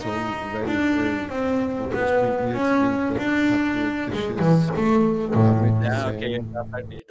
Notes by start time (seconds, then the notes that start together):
0.00 D#4
0.67 D4
1.29 C4
1.93 B3
2.53 C#4
3.17 D4
4.12 G#3
4.39 E3
4.75 A3
5.34 A2